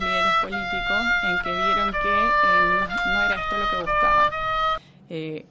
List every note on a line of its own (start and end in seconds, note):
0.00 0.45 E5
0.51 1.44 F5
1.44 1.92 E5
1.92 2.88 D5
2.88 3.35 F5
3.35 3.83 D#5
3.85 4.30 D5
4.30 4.78 D#5